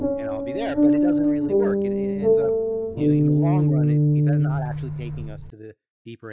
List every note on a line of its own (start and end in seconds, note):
0.00 0.74 C#4
0.74 1.48 D4
1.48 2.22 G3
2.22 2.97 A3
2.97 4.47 D3